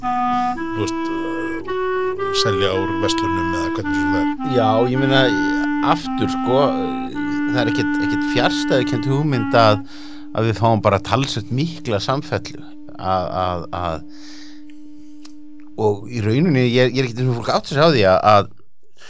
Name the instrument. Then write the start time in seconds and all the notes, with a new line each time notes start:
clarinet
0.01 B3
0.55 E4
1.65 F#4
2.16 G4
2.72 E4
3.81 D4
4.36 C4
4.92 D4
6.02 C4
7.12 D4
9.27 C#4
9.82 D4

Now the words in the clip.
veist uh, selja úr vestlunum eða hvernig svo það er? Já, ég meina aftur sko það er ekkit, ekkit fjárstæðu kent hugmynd að, að við fáum bara talsett mikla samfellu að, að, að og í rauninni ég, ég er ekkit eins og fólk átt sér á því að, að